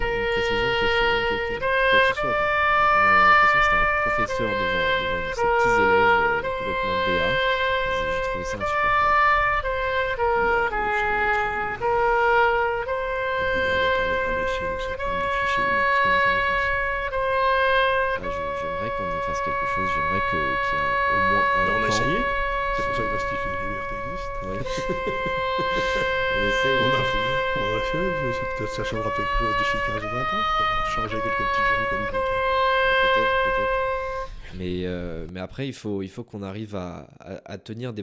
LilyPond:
\new Staff \with { instrumentName = "oboe" } { \time 4/4 \tempo 4 = 56 ais'4. c''8 d''2 | c''4 ais'4 c''2 | d''4 c''8 ais'8 gis'4 ais'4 | c''2 cis''2 |
c''4 cis''2.~ | cis''2. c''4~ | c''2. cis''4 | dis''4 cis''4 c''2 | }